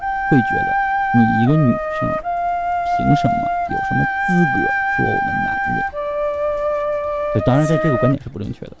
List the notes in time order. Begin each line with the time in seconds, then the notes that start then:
0.00 G5
1.46 D#5
2.23 F5
3.68 G5
5.92 D5
7.38 D#5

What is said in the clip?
会觉得你一个女生，凭什么有什么资格说我们男人？对，当然在这个观点是不正确的。